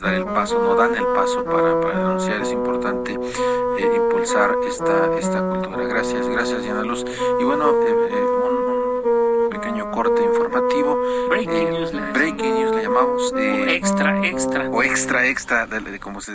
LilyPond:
\new Staff \with { instrumentName = "bassoon" } { \time 4/4 \tempo 4 = 126 fis8 gis8 ais4 b4 e4 | fis4 b,2 b4 | ais4 b4 e4 fis4 | b,2. b4 |
ais4 b2 ais4 | gis4 ais4 b2 | e4 gis4 a4 b4 | c'4 g4 c2 | }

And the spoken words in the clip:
dar el paso, no dan el paso para, para denunciar. Es importante eh, impulsar esta, esta cultura. Gracias, gracias, Diana Luz. Y bueno, eh, eh, un, un pequeño corte informativo. Breaking news le Breaking news le llamamos. o extra, extra. O extra, extra, de, como se